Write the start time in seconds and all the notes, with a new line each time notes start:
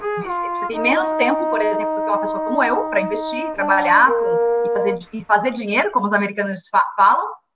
0.00 G#4
0.25 F4
0.72 D#4
3.57 D4
4.05 A#3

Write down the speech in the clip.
você tem menos tempo, por exemplo, do que uma pessoa como eu para investir, trabalhar com e fazer e fazer dinheiro, como os americanos falam,